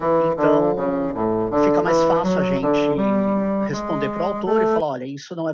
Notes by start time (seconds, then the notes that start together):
0.00 E3
0.36 D3
0.76 C#3
1.14 A2
1.50 D3
1.84 E3
2.23 F#3
2.61 D3
2.96 G3
3.71 G#3
4.45 A3